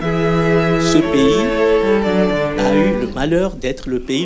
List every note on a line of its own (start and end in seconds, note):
0.00 1.01 E3
0.00 2.03 E4
0.00 1.02 G#4
0.00 1.00 E5
1.00 1.81 A3
1.00 2.78 A4
1.00 2.01 C#5
1.81 2.05 G3
2.02 2.30 F#3
2.02 3.04 D4
2.02 2.52 D5
2.30 2.55 D3
2.56 3.07 G3
2.56 3.06 B4
2.78 3.03 G4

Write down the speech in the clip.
ce pays a eu le malheur d'être le pays